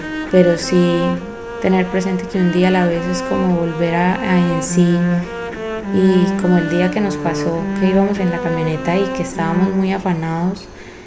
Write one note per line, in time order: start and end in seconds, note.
0.00 0.29 D#4
0.30 0.59 D4
0.61 1.17 C4
1.17 2.34 A#3
2.36 2.61 D#4
2.61 2.90 D4
2.94 3.50 C4
3.50 4.08 A#3
4.11 4.67 C4
4.67 5.23 F3
5.23 5.52 A#3
5.54 5.83 A3
5.83 6.41 G3
6.41 6.95 D4
6.95 7.53 D3
7.57 8.15 G3
8.18 8.71 B3
8.71 9.30 C4
9.34 9.92 G3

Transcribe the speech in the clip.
pero sí tener presente que un día a la vez es como volver a, a en sí y como el día que nos pasó, que íbamos en la camioneta y que estábamos muy afanados